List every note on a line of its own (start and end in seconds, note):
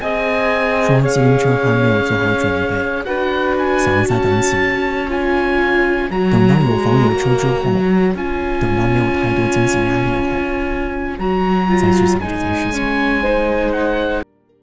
0.00 1.02 C4
0.00 3.04 G#4
0.00 1.00 D#5
0.00 1.02 G#5
1.00 3.05 C#4
1.00 3.04 C#5
1.00 3.04 F5
3.04 4.08 D4
3.04 5.07 F#4
3.04 4.05 B4
3.04 3.55 F#5
3.58 4.08 G#5
4.05 6.10 C#4
4.05 13.20 C#5
4.05 5.10 A5
5.08 6.10 F4
5.08 6.11 G#5
6.10 6.61 F#3
6.10 8.14 F#4
6.10 8.14 A#5
6.61 7.11 G#3
7.11 7.62 A#3
7.64 8.14 F#3
8.14 11.18 C#4
8.14 11.19 F4
8.14 11.19 G#5
11.18 12.19 F#3
11.18 11.68 F#4
11.18 12.20 A#5
11.68 12.19 F4
12.20 14.23 G#3
12.20 12.73 D#4
12.20 13.72 G#5
12.73 13.23 C#4
13.21 14.23 D#4
13.21 14.23 C5
13.72 14.22 F#5